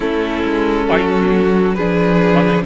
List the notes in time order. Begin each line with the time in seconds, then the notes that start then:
0.00 A3 C#4 E4 A4
0.43 G#3
0.87 F#3 F#4
1.74 F3 D4 G#4 B4